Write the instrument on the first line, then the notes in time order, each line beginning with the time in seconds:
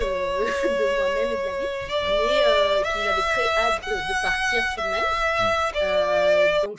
violin
0.00 C#5
1.89 D5
2.84 E5
3.82 F#5
4.77 E5
5.74 D5